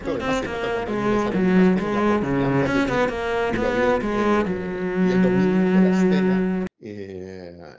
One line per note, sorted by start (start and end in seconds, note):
0.03 0.20 C#4
0.20 0.42 C4
0.45 0.87 A#3
0.87 1.31 G#3
1.34 1.78 F#3
1.79 2.22 G#3
2.22 2.66 C#3
2.66 2.88 C#4
2.88 3.08 B3
3.08 3.53 A#3
3.56 4.00 B3
4.01 4.45 G#3
4.45 6.67 F#3